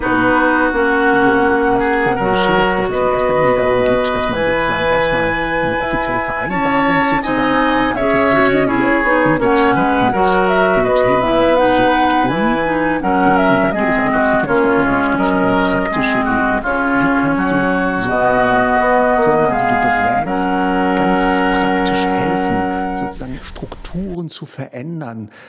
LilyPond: <<
  \new Staff \with { instrumentName = "flute" } { \time 4/4 \tempo 4 = 83 b'4 fis''2. | dis''2 gis''2~ | gis''4 a''4 gis''4 e''8. dis''16 | cis''4 fis''4. e''8 dis''8 e''8 |
fis''4 gis''4 fis''8 e''8 dis''4 | cis''4 dis''2 cis''4~ | cis''4 dis''2 f''4 | fis''1 | }
  \new Staff \with { instrumentName = "oboe" } { \time 4/4 fis'2~ fis'8 gis'8 ais'4 | b'1~ | b'4 cis''4 dis''4 cis''4 | gis'4 cis''8 b'8 ais'4 b'4~ |
b'2 ais'4 gis'8 fis'8 | f'4 ais'4 gis'8 fis'8 f'4 | fis'2. gis'4 | ais'1 | }
  \new Staff \with { instrumentName = "clarinet" } { \time 4/4 dis'4 cis'2 fis'4~ | fis'2 e'2~ | e'2 dis'4 gis'8 fis'8 | e'8 dis'8 cis'4 fis'4. e'8 |
dis'4 e'8 dis'8 cis'4 c'4 | cis'2 c'4 cis'4~ | cis'4 b2. | cis'1 | }
  \new Staff \with { instrumentName = "bassoon" } { \time 4/4 b4 ais2 fis4 | b4 b,4 e2 | e'4 cis'4 c'4 cis'4~ | cis'8 b8 ais8 gis8 fis4 b4~ |
b4 e4 fis4 gis4 | ais8 gis8 fis4 gis4 cis4 | fis4 b,4 b8 ais8 gis4 | fis1 | }
>>